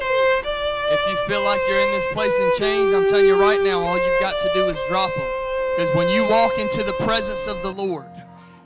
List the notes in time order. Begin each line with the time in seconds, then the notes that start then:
0.00 C5
0.43 D5
1.29 C5
2.16 B4
2.59 G4
3.85 C5
4.30 D5
4.74 C5